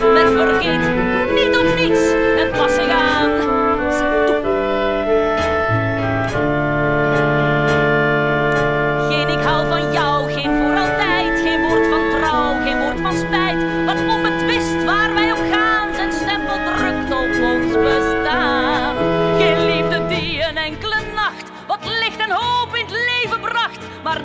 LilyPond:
<<
  \new Staff \with { instrumentName = "clarinet" } { \time 4/4 \tempo 4 = 95 a'4 b'2 c''4 | b'4 a'4 d''4 e''4~ | e''2 d''2~ | d''1~ |
d''8 fis''4 a''2 fis''8~ | fis''8 gis''2.~ gis''8~ | gis''8 fis''8 gis''2. | fis''2 e''2 | }
  \new Staff \with { instrumentName = "oboe" } { \time 4/4 e'8 fis'8 gis'8 a'8 b'4 a'4 | g'4. e'8 fis'4 b'4 | a'4. g'8 f'2~ | f'1~ |
f'8 a'2 cis''4 b'8~ | b'1~ | b'2 dis''4 gis'4 | cis''4 b'2. | }
  \new Staff \with { instrumentName = "viola" } { \time 4/4 c'4 b4 e'2 | d'1~ | d'4 cis'4 a2~ | a1~ |
a8 d'4 e'2 dis'8~ | dis'8 e'2.~ e'8~ | e'2 dis'4 e'4~ | e'4 dis'4 gis'2 | }
  \new Staff \with { instrumentName = "tuba" } { \time 4/4 a4 e8 fis8 gis8 e8 a4 | b8 c'8 d'8 c'8 b8 a8 g4 | a4 a,4 d2~ | d1~ |
d8 d'4 cis'4 a4 b8~ | b8 e2.~ e8 | e'4. dis'8 cis'8 c'8 cis'8 b8 | a4 b4 e2 | }
>>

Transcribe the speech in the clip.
Men vergeet niets. Men past zich aan. C'est tout. Geen ik hou van jou, geen voor altijd, geen woord van trouw, geen woord van spijt. Wat onbetwist waar wij op gaan, zijn stempel drukt op ons bestaan. Geen liefde die een enkele nacht wat licht en hoop in het leven bracht, maar